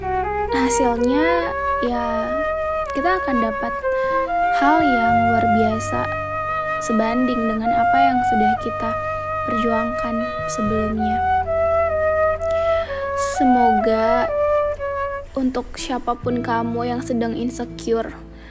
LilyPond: \new Staff \with { instrumentName = "flute" } { \time 4/4 \tempo 4 = 126 fis'8 gis'8 ais'4 b'4 cis''4 | dis''2 cis''2 | c''4 f''2. | dis''1 |
f''4 fis''4 dis''2~ | dis''2. fis''4 | e''4 dis''4 e''4 cis''4 | fis''4 e''4 d''4 cis''4 | }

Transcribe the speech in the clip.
hasilnya ya kita akan dapat hal yang luar biasa sebanding dengan apa yang sudah kita perjuangkan sebelumnya. Semoga untuk siapa pun kamu yang sedang insecure,